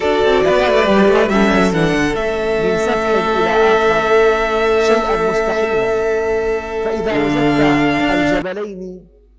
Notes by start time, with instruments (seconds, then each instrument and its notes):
0.00 cello D4, viola F#4, violin A4 D5
0.24 cello C4
0.45 cello B3, violin B4
0.66 cello A3
0.84 cello G3, viola G4
1.08 cello A3
1.28 cello G3, viola C#4, violin A4 E5
1.51 cello F#3
1.72 cello E3, viola D4, violin F#5
1.93 cello D3
2.14 cello A3, viola C#4, violin E5
7.10 cello D3, viola D4, violin F5
7.99 cello D4